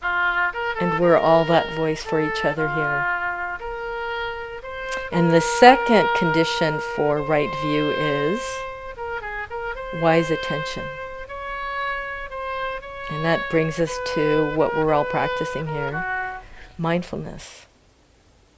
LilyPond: \new Staff \with { instrumentName = "oboe" } { \time 4/4 \tempo 4 = 117 f'4 ais'8 a'8 ais'2 | a'4 f'2 ais'4~ | ais'4 c''4 ais'2~ | ais'2 c''2~ |
c''4. ais'8 gis'8 ais'8 c''4~ | c''2 cis''2 | c''4 cis''2 b'4~ | b'8 ais'8 b'4. ais'8 fis'4 | }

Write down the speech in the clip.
And we're all that voice for each other here. And the second condition for right view is wise attention. And that brings us to what we're all practicing here mindfulness.